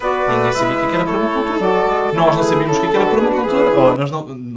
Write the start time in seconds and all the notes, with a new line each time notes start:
0.00 B3 F#4 B4 D5
0.26 A3
0.54 G#3 E4 E5
1.05 A3 A4 C#5
1.59 F#3 F#4 D5
1.85 G#3
2.12 A3 E4 C#5
2.36 G#4 B4
2.66 C#3 A4
2.92 D3 F#4 B4
3.16 B2 D4 G#4
3.31 F#4
3.43 E3 G#4
3.49 B3
3.72 E4
3.85 D4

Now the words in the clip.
Ninguém sabia o que era permacultura. Nós não sabíamos o que era permacultura. Ou nós não,